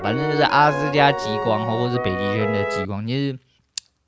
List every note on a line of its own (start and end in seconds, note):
0.00 0.45 D#4
0.00 0.48 F#4
0.00 0.48 A#4
0.00 0.49 F#5
0.45 0.69 C#4
0.45 0.96 F4
0.45 1.91 C#5
0.45 0.93 G#5
0.70 0.94 B3
0.93 1.19 A#3
0.93 2.38 F#4
0.93 1.88 A#5
1.21 1.42 G#3
1.42 1.90 F#3
1.92 2.38 B3
1.92 2.85 B4
1.92 2.38 D#5
2.38 2.61 A#3
2.38 2.85 G#4
2.38 2.85 E5
2.61 2.85 G#3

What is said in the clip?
反正就是阿斯加极光或或是北极圈的极光，就是